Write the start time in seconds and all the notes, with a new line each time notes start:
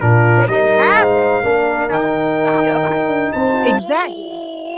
0.00 A#2 D4 F4 A#4
0.47 G3 D#4 A#4 D#5
0.94 G#3 C5 F5
1.43 A#3 D4 A#4
1.89 D#3 D#4 G5
2.86 D#4
3.07 D4
3.32 C4 C5 A5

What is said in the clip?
they didn't have that. You know, so I Yep. was like, Exactly.